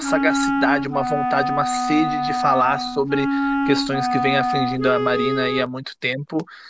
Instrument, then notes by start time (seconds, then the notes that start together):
clarinet
0.00 C#4
0.89 B3
3.06 C#4
3.89 B3
4.78 G#4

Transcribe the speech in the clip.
sagacidade, uma vontade, uma sede de falar sobre questões que vem afligindo a Marina há muito tempo.